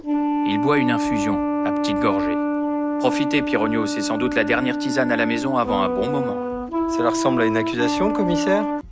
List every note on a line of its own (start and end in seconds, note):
0.00 5.62 D4
5.62 6.69 B3
6.69 7.74 E4
7.74 8.81 D4